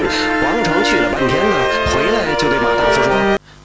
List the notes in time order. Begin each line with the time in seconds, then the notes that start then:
0.00 D#4 F4 A4 F5
0.57 D4 A#4
1.14 C4 G4 C5 D#5
1.43 A#3
1.69 A3 F4
2.25 A#3 A#4 D5
2.81 A3 G4
3.11 G3 D#5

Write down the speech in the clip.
王成去了半天呢，回来就对马大福说